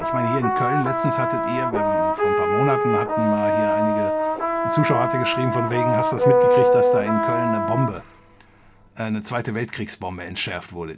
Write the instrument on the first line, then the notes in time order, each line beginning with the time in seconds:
trombone
0.00 E4
0.42 F#4
0.85 E4
1.75 D#4
2.18 G#4
3.08 D#4
4.39 E4
5.72 D#4
6.16 B3
7.04 E4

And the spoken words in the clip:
Ich meine, hier in Köln, letztens hattet ihr, wir haben, vor ein paar Monaten hatten wir hier einige ein Zuschauer hatte geschrieben von wegen, hast du das mitgekriegt, dass da in Köln eine Bombe, äh, eine zweite Weltkriegsbombe entschärft wurde.